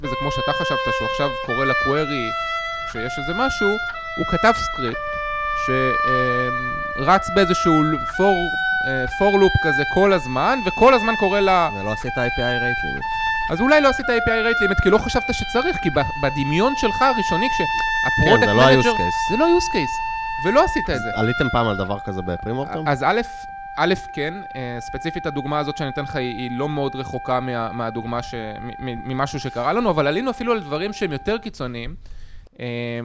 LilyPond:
\new Staff \with { instrumentName = "oboe" } { \time 4/4 \tempo 4 = 61 c''4. d''8 e''4 f''4 | e''4 d''2~ d''16 e''8.~ | e''16 fis''4 g''4 a''4.~ a''16~ | a''16 g''4 a''8 g''8 f''4 g''8.~ |
g''16 a''2.~ a''8.~ | a''4~ a''16 f''4 g''4.~ g''16~ | g''1~ | g''1 | }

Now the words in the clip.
בזה כמו שאתה חשבת, שהוא עכשיו קורא ל-query כשיש איזה משהו, הוא כתב סקריפט שרץ באיזשהו for, for loop כזה כל הזמן, וכל הזמן קורא ל... ולא עשית API rate limit. אז אולי לא עשית API rate limit, כי לא חשבת שצריך, כי בדמיון שלך הראשוני, כשהפרודקט כן, זה לא ה-use case. זה לא ה-use case, ולא עשית את זה. עליתם פעם על דבר כזה בפרימורטום? אז א', א', כן, אה, ספציפית הדוגמה הזאת שאני אתן לך היא, היא לא מאוד רחוקה מה, מהדוגמה, ש, ממשהו שקרה לנו, אבל עלינו אפילו על דברים שהם יותר קיצוניים. אה,